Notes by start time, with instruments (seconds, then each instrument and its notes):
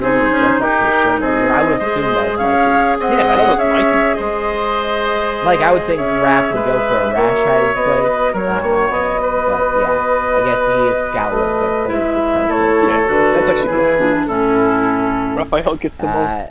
0.00 bassoon C4, clarinet D#4, oboe G#4, flute C5
0.30 bassoon C#4
0.59 bassoon D#4, oboe G4, flute A#4
1.20 bassoon C4, oboe G#4, flute D#5
1.79 bassoon G#3, clarinet G#4, oboe C5
2.37 bassoon C#4, oboe C#5, flute F5
2.99 bassoon C4, oboe D#5, flute F#5
3.57 bassoon C#4, oboe C#5, flute E5
4.14 bassoon G#3, oboe C5, flute D#5
5.96 bassoon C#4, oboe C#5, flute E5
6.52 bassoon G#3, oboe B4
7.13 bassoon A#3, clarinet F#4, oboe C#5
7.74 bassoon B3, flute D#5
8.03 oboe B4
8.32 bassoon F#3, oboe A#4, flute C#5
8.62 bassoon A#3, oboe C#5
8.89 bassoon B3, flute D#5
9.21 oboe B4
11.29 bassoon A3
11.86 bassoon G#3, clarinet E4, flute E5
12.48 bassoon A3, oboe A4, flute C#5
13.05 bassoon D3, clarinet F#4, flute B4
13.66 bassoon E3, clarinet E4, oboe G#4
13.99 clarinet D4
14.25 bassoon A2, clarinet C#4, oboe E4, flute A4